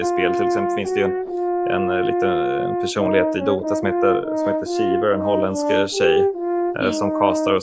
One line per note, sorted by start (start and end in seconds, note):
0.00 0.83 F4
0.83 1.26 F#4
1.27 2.95 F4
2.95 3.36 D#4
3.36 3.58 C#4
3.61 3.81 D#4
3.81 4.22 F4
4.22 4.64 D#4
4.64 5.07 F4
5.08 5.48 D#4
5.48 5.91 D4
5.92 6.33 G4
6.33 6.75 F4
6.76 7.58 D#4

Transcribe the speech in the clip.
i spel. Till exempel finns det ju en, en eh, liten en personlighet i Dota som heter, som heter Shiver, en holländsk tjej Eh, mm. som castar och